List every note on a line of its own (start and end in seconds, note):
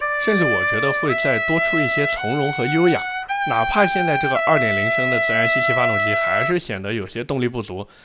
0.00 1.08 D5
1.08 2.16 E5
2.16 3.25 F#5
3.28 4.34 G5
4.34 6.52 E5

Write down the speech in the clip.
甚至我觉得会再多出一些从容和优雅。哪怕现在这个2.0升的自然吸气发动机还是显得有些动力不足，